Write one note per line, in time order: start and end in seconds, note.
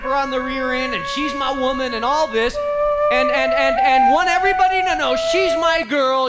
0.02 2.52 C#5
2.52 3.35 D5
3.35 3.75 E5
3.75 4.16 G5
4.16 5.00 F#5
5.00 5.83 E5